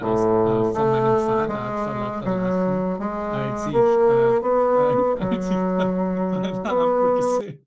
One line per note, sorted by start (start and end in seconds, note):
0.01 0.74 A2
0.74 1.47 A3
1.47 2.22 G#3
2.24 2.98 F#3
2.98 3.72 G#3
3.72 4.41 A#3
4.41 5.15 B3
5.20 6.67 F#3
6.67 7.41 B3